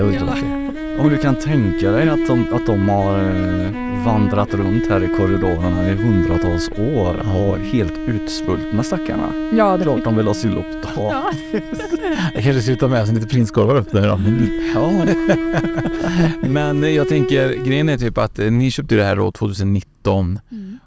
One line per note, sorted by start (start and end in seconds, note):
0.00 0.74 C#4
0.74 1.49 D#4
1.49 2.98 E4
2.98 3.72 D#4
3.72 4.47 B3
4.49 5.59 E4
5.59 5.96 D#4
5.96 6.71 E4
6.73 14.23 D#4
14.23 16.48 E4
16.48 17.98 F#4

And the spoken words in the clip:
oj, Ja. Om du kan tänka dig att de, att de har eh, vandrat runt här i korridorerna i hundratals år och helt utsvultna stackarna. ja det Klart fick... de vill ha sill och potatis. Ja. Jag kanske ska ta med sig lite prinskorvar upp där då. Ja. Men jag tänker, grejen är typ att eh, ni köpte det här då 2019 Mm.